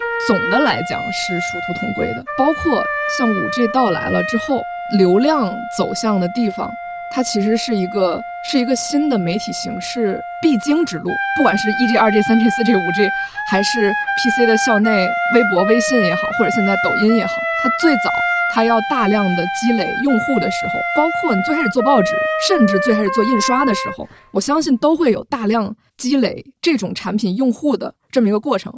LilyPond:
\new Staff \with { instrumentName = "trumpet" } { \time 4/4 \tempo 4 = 80 ais'4 f''2 d''4~ | d''4 dis''4 f''2~ | f''1~ | f''2~ f''8. g''4~ g''16~ |
g''4.~ g''16 gis''4 g''4 f''16~ | f''8. dis''4 f''4 e''4 f''16~ | f''8. g''2 f''4~ f''16~ | f''4 dis''4 d''8. c''4~ c''16 | }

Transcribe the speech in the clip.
总的来讲是殊途同归的。包括像五 G 到来了之后，流量走向的地方。它其实是一个是一个新的媒体形式必经之路，不管是一 G、二 G、三 G、四 G、五 G，还是 PC 的校内微博、微信也好，或者现在抖音也好，它最早它要大量的积累用户的时候，包括你最开始做报纸，甚至最开始做印刷的时候，我相信都会有大量积累这种产品用户的这么一个过程。